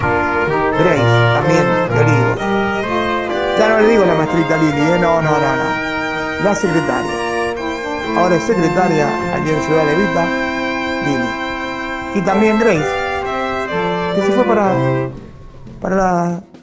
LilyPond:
<<
  \new Staff \with { instrumentName = "violin" } { \time 4/4 \tempo 4 = 127 ais'4. c''8 d''4 c''4 | ais'4 dis''2 d''4 | dis''4 f''2 g''4~ | g''2 ais''2 |
g''2 a''2 | g''1~ | g''2 e''4 f''4 | e''4 d''2 c''4 | }
  \new Staff \with { instrumentName = "trumpet" } { \time 4/4 f'4 g'8 a'8 ais'4 a'4 | f'4 ais'4 c''4 g'4~ | g'4 c''4 ais'2~ | ais'2. d''4 |
c''1~ | c''1~ | c''2. d''4 | c''2 b'4 g'4 | }
  \new Staff \with { instrumentName = "saxophone" } { \time 4/4 d'4 dis'4 f'4. dis'8 | d'4 g'4 f'2 | dis'2 d'4 dis'4~ | dis'2 f'2 |
e'8 d'8 e'4 f'2 | e'1~ | e'2 a'4 g'4~ | g'4 a'4 g'8 f'8 e'4 | }
  \new Staff \with { instrumentName = "double bass" } { \time 4/4 ais4 dis4 ais,4 f4 | ais,4 g4 a4 b4 | c'8 ais8 gis4 ais4 dis4~ | dis4 dis'4 d'4 ais4~ |
ais4 a4 f8 g8 a8 f8 | c'1~ | c'2. b4 | c'4 f4 g4 c4 | }
>>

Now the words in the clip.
Grace, también de Olivos. Ya no le digo la maestrita Lili, ¿eh? no, no, no, no, la secretaria. Ahora es secretaria allí en Ciudad de Vita, Lili. Y también Grace, que se fue para, para la,